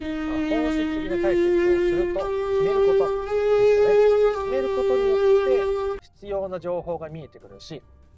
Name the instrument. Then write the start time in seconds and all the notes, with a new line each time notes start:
viola
0.00 D#4
1.09 F4
2.19 G4
3.26 G#4
4.34 G4